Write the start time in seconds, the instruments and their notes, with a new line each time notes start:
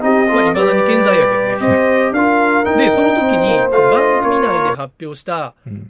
0.00 tuba C4, trombone D#4, horn G4, trumpet D#5
0.27 trombone F4, horn A4
0.54 tuba G3, trombone G4, horn B4, trumpet D5
1.60 tuba C4, horn C5, trumpet D#5
2.11 tuba D4, trombone F4, horn A#4, trumpet F5
2.64 trombone D#4, tuba D#4, trumpet G5
2.94 tuba D4
3.18 tuba C4, horn C5
3.47 tuba A#3
3.71 tuba A3, trombone F4, trumpet F5
3.95 trumpet D#5
4.22 tuba A#3, horn A#4, trumpet C#5